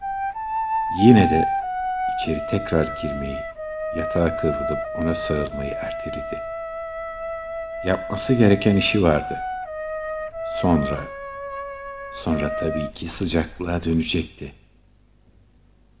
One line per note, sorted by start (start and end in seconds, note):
0.00 0.32 G5
0.33 0.97 A5
0.97 1.61 G5
1.61 2.25 F#5
2.25 3.54 E5
3.54 4.19 D#5
4.19 4.84 E5
4.84 5.48 D#5
5.49 9.01 E5
9.01 9.65 F#5
9.65 10.30 D#5
10.32 10.64 E5
10.64 10.96 D#5
10.96 12.25 C#5
12.27 12.91 D#5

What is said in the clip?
Yine de içeri tekrar girmeyi, yatağa kıvrılıp ona sarılmayı erteledi. Yapması gereken işi vardı. Sonra, sonra tabii ki sıcaklığa dönecekti.